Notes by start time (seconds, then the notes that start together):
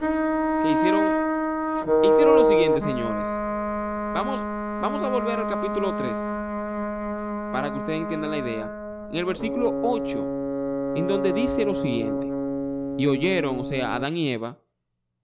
0.00 D#4
1.85 D#3
2.80 G#3
9.38 C#3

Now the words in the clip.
que hicieron, hicieron lo siguiente, señores? Vamos, Vamos a volver al capítulo 3 para que ustedes entiendan la idea. En el versículo 8, en donde dice lo siguiente. Y oyeron, o sea, Adán y Eva,